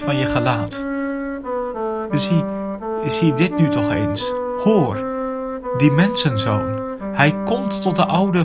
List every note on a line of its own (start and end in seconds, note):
0.00 0.69 D4
0.70 1.40 C#4
1.43 1.73 B3
1.73 2.08 A3
2.09 2.78 G3
2.79 3.48 A3
3.48 4.18 D4
4.18 4.88 B3
4.91 5.61 C4
5.62 6.27 B3
6.27 6.97 C4
6.99 8.35 G3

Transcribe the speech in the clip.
van je gelaat. Zie, zie dit nu toch eens. Hoor, die mensenzoon, hij komt tot de oude